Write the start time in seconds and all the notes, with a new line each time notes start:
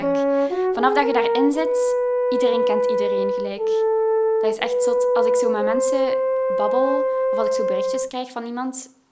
0.00 C#4
0.49 F#4
0.76 G#4
1.01 A#4
1.53 B4
3.56 A4
4.59 B4
5.58 C5